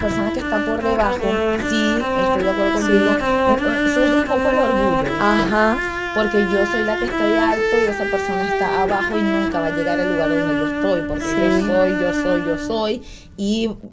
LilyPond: \new Staff \with { instrumentName = "cello" } { \time 4/4 \tempo 4 = 150 e'4 d'4 c'8 b8 a4 | d'4 c'4 e'4 d'4 | c'4 d'4.~ d'16 c'4~ c'16~ | c'8. e'4 f'2~ f'16~ |
f'4.~ f'16 e'4 a'4 g'16~ | g'2~ g'16 f'8 e'4 d'16~ | d'1 | e'4 d'2. | }